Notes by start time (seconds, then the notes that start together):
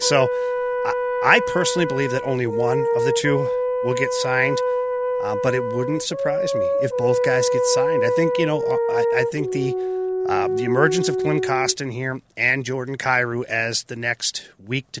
0.00 B4
2.43 A#4
3.23 B4
6.10 C#5
6.90 B4
8.51 A#4
9.35 F#4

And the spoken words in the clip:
So, I, I personally believe that only one of the two will get signed, uh, but it wouldn't surprise me if both guys get signed. I think you know, I, I think the uh, the emergence of Klim Kostin here and Jordan Kyrou as the next week to